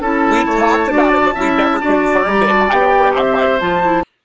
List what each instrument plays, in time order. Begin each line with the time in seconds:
0.00 bassoon C#4, clarinet E4, oboe A4, flute A5
0.45 bassoon A3, oboe C#5
0.88 bassoon D4, clarinet F#4, oboe D5
1.34 bassoon C#4, clarinet E4, oboe E5
1.80 bassoon D4, clarinet F#4, oboe D5
2.25 bassoon G3, clarinet G4, flute A#5
2.46 clarinet F#4, flute A5
2.68 bassoon B3, clarinet G4, flute G5
3.13 bassoon C4, oboe C5, flute E5
3.59 bassoon F3, clarinet F4, flute A5
3.83 clarinet E4